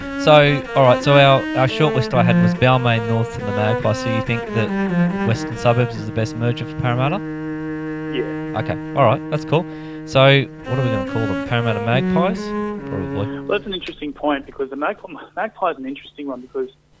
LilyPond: \new Staff \with { instrumentName = "cello" } { \time 4/4 \tempo 4 = 141 cis'4 c'8 ais8 c'8 d'8 dis'4 | a4 f4 ais2 | b4 c'4 ais8 gis8 g8 f8 | g8 dis8 ais4 dis2~ |
dis1~ | dis1~ | dis4 c'4 cis'4 ais4 | fis4 gis4 cis2 | }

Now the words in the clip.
So, all right, so our our short list I had was Balmain, North, and the Magpies. So you think that Western Suburbs is the best merger for Parramatta? Yeah. Okay, all right, that's cool. So, what are we going to call them? Parramatta Magpies, probably. Well, that's an interesting point because the Magpie, Magpie is an interesting one because